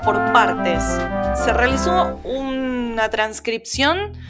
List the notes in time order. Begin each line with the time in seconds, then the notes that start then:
0.00 A3 C4 F4 F5
0.55 G3 G4 E5
0.86 F3
1.08 G3 B3 D5
1.36 F2 F4
1.61 C3 G3 E4 C5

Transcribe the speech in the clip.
por partes. Se realizó una transcripción